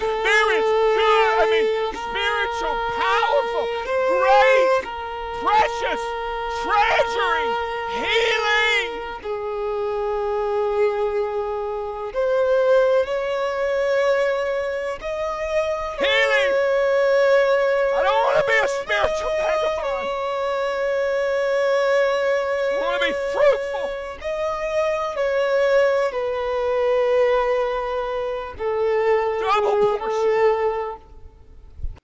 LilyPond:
\new Staff \with { instrumentName = "violin" } { \time 4/4 \tempo 4 = 62 a'2 ais'2 | c''4 ais'2.~ | ais'4. gis'2~ gis'8~ | gis'8 c''4 cis''2 dis''8~ |
dis''8 cis''2. dis''8~ | dis''8 cis''2.~ cis''8~ | cis''4 dis''4 cis''4 b'4~ | b'4. a'4 gis'8 a'4 | }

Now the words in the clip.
There is good, I mean, spiritual, powerful, great, precious, treasuring, healing. Healing I don't want to be a spiritual vagabond. I want to be fruitful. Double portion.